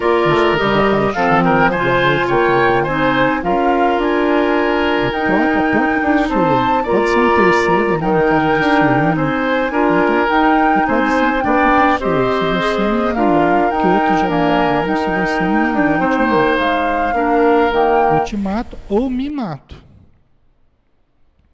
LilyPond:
<<
  \new Staff \with { instrumentName = "flute" } { \time 4/4 \tempo 4 = 105 d''4 dis''4 f''8 g''8 gis''4 | g''4 gis''4 f''4 gis''4~ | gis''4 g''2 a''4 | ais''2 g''2 |
gis''2 g''4 gis''4 | g''4 dis''2 f''4 | g''4 gis''4 g''2~ | g''4 f''2 g''4 | }
  \new Staff \with { instrumentName = "oboe" } { \time 4/4 ais'2 a'8 ais'8 c''4 | cis''4 c''4 ais'2~ | ais'2. c''4 | d''2 ais'2 |
c''4 ais'2 c''4 | d''4 c''2 ais'4~ | ais'1 | c''2 ais'2 | }
  \new Staff \with { instrumentName = "clarinet" } { \time 4/4 f'4 g'4 c'4 f'4~ | f'4 dis'4 f'2~ | f'4 dis'2. | f'2 dis'2~ |
dis'4 f'4 dis'2 | d'4 g'4 gis'4 f'4 | dis'4 ais4 dis'2~ | dis'2 d'4 ais4 | }
  \new Staff \with { instrumentName = "bassoon" } { \time 4/4 ais8 a8 g4 f2 | ais4 c'4 cis'4 d'4~ | d'4 dis'4. d'8 c'4 | ais2 dis4 d'4 |
c'4 d'4 dis'4 c'4 | b4 c'2 d'4 | dis'4 d'4 dis'4. d'8 | c'8 ais8 gis4 ais4 dis4 | }
>>